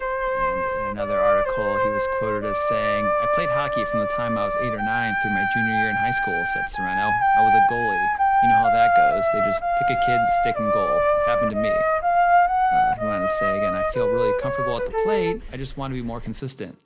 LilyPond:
\new Staff \with { instrumentName = "flute" } { \time 4/4 \tempo 4 = 125 c''2 d''4 c''4~ | c''4 d''2.~ | d''2 g''2~ | g''2 gis''4 g''4 |
gis''4 g''4 f''4 e''4 | f''2 d''2 | dis''4 f''4 fis''4 dis''4~ | dis''4 b'4 cis''8. b'16 a'4 | }